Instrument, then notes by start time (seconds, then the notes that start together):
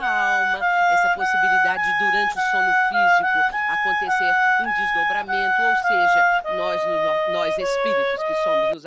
clarinet
0.00 F#5
0.59 F5
1.18 F#5
1.75 G#5
2.35 F#5
2.92 F5
3.21 F#5
3.51 G#5
4.07 F#5
4.64 G#5
5.27 F#5
5.83 F5
6.43 D#5
7.59 C#5
8.17 D#5